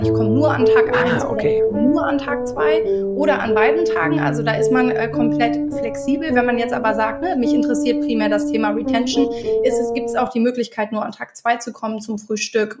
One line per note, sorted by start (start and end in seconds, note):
0.00 0.57 A2
0.58 0.87 A3
0.89 1.17 B3
1.18 1.42 C#4
1.42 1.70 A3
1.73 2.01 D4
2.01 2.26 C#4
2.26 2.55 B3
2.57 2.84 A3
2.84 3.41 G3
3.46 4.02 A3
4.02 4.55 D3
4.55 5.12 A3
5.12 5.70 D4
5.71 6.28 C#4
6.29 6.85 B3
6.85 7.42 C#4
7.42 8.84 D4
8.84 9.12 C4
9.14 9.42 A#3
9.44 9.68 A3
9.68 10.25 A#3